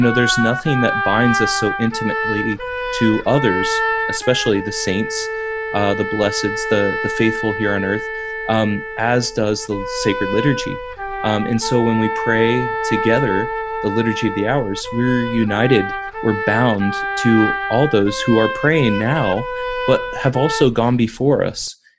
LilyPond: \new Staff \with { instrumentName = "oboe" } { \time 4/4 \tempo 4 = 93 fis'4 g'2 a'4 | b'4 a'4. gis'8 a'4~ | a'1~ | a'2. b'4~ |
b'4 g'4 a'2~ | a'2. b'4 | g'4 a'4 g'2 | c''4 b'8 c''8 b'4. a'8 | }